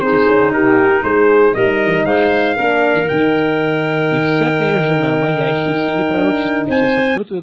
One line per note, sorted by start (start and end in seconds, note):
0.00 0.26 C4
0.00 1.54 D#4
0.00 0.52 G#4
0.00 0.51 C5
0.27 0.50 C#4
0.50 1.01 D#4
0.50 1.03 G4
0.50 1.03 A#4
1.03 1.54 G#3
1.03 1.54 G#4
1.03 1.54 C5
1.54 2.05 G3
1.54 2.56 D#4
1.54 2.05 A#4
1.54 2.05 D#5
2.05 2.56 G#3
2.05 2.56 C5
2.05 3.08 F5
2.56 3.09 A#3
2.56 3.07 D4
2.56 6.66 A#4
3.08 5.65 D#3
3.08 7.17 D#4
3.08 6.67 G5
5.65 6.15 D#4
6.15 6.66 D4
6.67 7.17 C4
6.67 7.17 C5
6.67 7.17 G#5